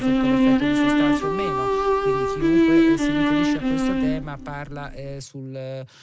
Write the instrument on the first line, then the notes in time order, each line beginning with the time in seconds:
viola
0.00 C4
0.60 D4
1.20 G4
2.41 E4
2.98 D4
3.60 C4